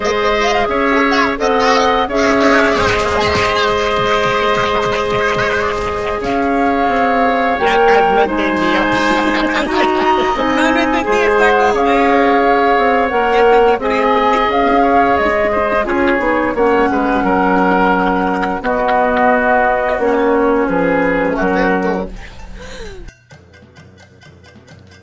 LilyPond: <<
  \new Staff \with { instrumentName = "flute" } { \time 4/4 \tempo 4 = 87 dis''4 e''4 fis''4 e''4 | dis''1~ | dis''4 f''2 g''4 | gis''2 ais''4 gis''4~ |
gis''8 fis''8 f''2 fis''4 | gis''4 f''4 dis''4 cis''4 | fis''2. dis''4~ | dis''4 cis''4 b'4 ais'4 | }
  \new Staff \with { instrumentName = "oboe" } { \time 4/4 c''4 cis''4 dis''4 cis''4 | c''1~ | c''4 cis''2. | c''2 dis''2 |
c''4 cis''2. | dis''4. cis''4 c''8 gis'4 | cis''8 b'8 ais'2 fis'4~ | fis'2 gis'4 fis'4 | }
  \new Staff \with { instrumentName = "clarinet" } { \time 4/4 gis'2 a'4 gis'4~ | gis'1~ | gis'2. ais'4 | dis'2 fis'4 dis'4 |
gis'2. ais'4 | gis'2. f'8 dis'8 | cis'2. b4~ | b4 cis'2. | }
  \new Staff \with { instrumentName = "bassoon" } { \time 4/4 gis4 cis'4 c'4 cis'4 | gis1~ | gis4 cis'4 c'4 ais4 | gis2 dis'4 c'4 |
gis4 cis'4. c'8 ais4 | c'4 cis'4 gis4 cis'8 b8 | ais8 gis8 fis2 b4~ | b4 ais4 f4 fis4 | }
>>